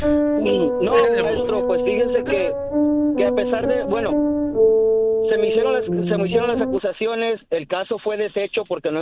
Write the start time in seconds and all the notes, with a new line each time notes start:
0.01 D4
0.43 B3
0.89 A#3
1.35 B3
2.27 C#4
2.71 D4
3.15 B3
3.62 C#4
4.07 D4
4.53 A3
5.86 F3
6.31 A#3
6.54 C4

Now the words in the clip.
No, maestro, pues fíjese que, que a pesar de, bueno, se me hicieron las, se me hicieron las acusaciones, el caso fue deshecho porque no